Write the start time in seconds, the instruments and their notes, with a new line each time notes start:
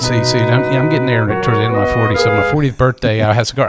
0.00 tuba B2, trombone D#4, horn F#4, trumpet B4
1.28 tuba F#3, trombone F#4, horn A#4, trumpet C#5
1.68 tuba B3, horn B4, trumpet D#5
2.14 tuba A#3, trombone G#4, trumpet F5
2.36 tuba G#3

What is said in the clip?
See, see, I'm, you know, I'm getting there towards the end of my 40s. So my 40th birthday, I had a cigar.